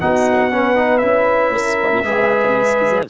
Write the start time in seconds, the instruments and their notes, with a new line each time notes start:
0.00 tuba B3, trombone D#4, horn F#4, trumpet F#5
0.51 trombone C#4, horn B4
0.75 trombone D#4
0.97 tuba C#4, trombone E4, trumpet E5
1.53 horn A#4
2.03 tuba G#3, trombone G#4, horn B4